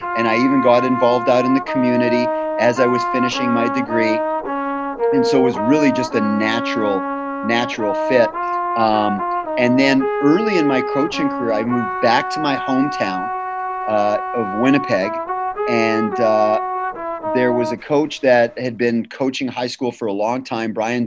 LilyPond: \new Staff \with { instrumentName = "trombone" } { \time 4/4 \tempo 4 = 108 f'2. dis'4~ | dis'4 f'4 cis'4 dis'4 | cis'4 ais4 dis'4 cis'4~ | cis'2 dis'4 f'4 |
fis'8 f'8 dis'4 gis'2 | cis'4 fis'2.~ | fis'2. e'8 fis'8 | gis'4 fis'4. e'8 dis'4 | }